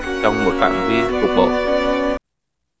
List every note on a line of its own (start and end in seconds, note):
0.00 1.10 A#3
0.00 1.08 C#4
0.00 2.17 F#4
0.00 0.54 F#5
0.57 1.11 E5
1.08 1.61 B3
1.08 2.17 B3
1.08 2.17 D5
1.65 2.17 C#4